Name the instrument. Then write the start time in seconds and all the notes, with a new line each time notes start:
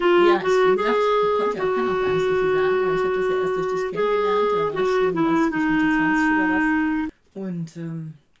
clarinet
0.00 F4
0.41 F#4
0.76 G#4
1.57 F#4
3.93 G#4
4.73 F#4
5.13 E4
5.50 D#4